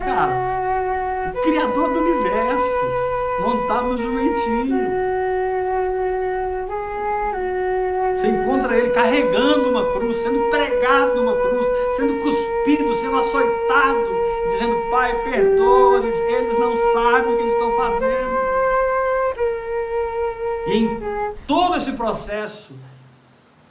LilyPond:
\new Staff \with { instrumentName = "flute" } { \time 4/4 \tempo 4 = 90 fis'2 b'2~ | b'2 ais'4 fis'4~ | fis'2 gis'4 fis'4~ | fis'4 b'2 ais'4 |
b'2 ais'2~ | ais'2. g'4 | ais'2. c''4~ | c''4 ais'2~ ais'8 gis'8 | }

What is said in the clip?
Cara, o Criador do universo, montado no jumentinho. Você encontra ele carregando uma cruz, sendo pregado numa cruz, sendo cuspido, sendo açoitado, dizendo: Pai, perdoa-lhes, eles não sabem o que eles estão fazendo. E em todo esse processo,